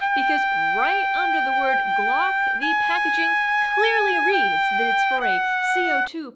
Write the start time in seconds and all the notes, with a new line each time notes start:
0.00 G5
2.60 G#5
4.32 G5
5.20 F#5